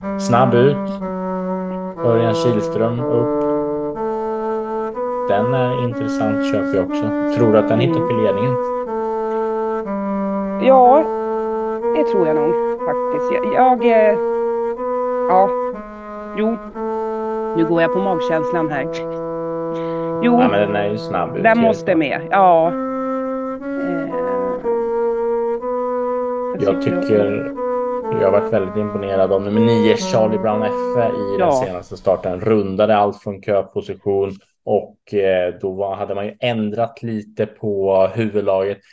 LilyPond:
\new Staff \with { instrumentName = "bassoon" } { \time 4/4 \tempo 4 = 61 g4 fis4 e4 d4 | a4 b4 cis'4 d'4 | b4 a4 g4 a4 | ais4 b4 ais4 b4 |
gis4 a4 b4 e4~ | e2. c'4 | cis'8 b8 ais4 b4 cis'4 | b8 a8 gis4 ais8 fis8 b4 | }